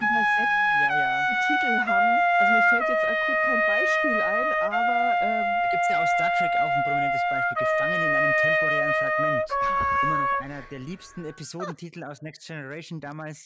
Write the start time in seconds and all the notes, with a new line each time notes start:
0.00 G#5
0.89 F#5
1.86 F5
2.80 D#5
4.71 F5
7.55 D#5
9.50 C#5